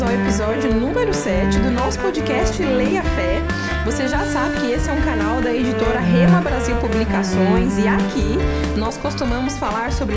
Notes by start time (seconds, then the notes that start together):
0.00 G3
0.44 A3
0.89 D3
1.26 G3
1.74 C4
1.95 B3
2.14 A3
2.57 G#2
3.02 E4
3.44 F4
3.88 D4
4.70 D#4
5.59 A3
5.99 F3
6.42 A#3
6.86 A3
7.07 G3
7.25 F#3
7.67 G3
8.12 D3